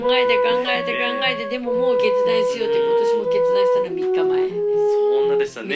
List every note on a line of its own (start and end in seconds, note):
0.01 0.65 B4
0.65 1.61 C#5
1.64 2.58 B4
2.58 3.22 A#4
3.22 3.87 B4
3.87 4.50 F#4
4.50 5.47 G#4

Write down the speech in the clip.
えて考えて考えてでももう決断しようって今年も決断したのは3日前。そんなでしたね。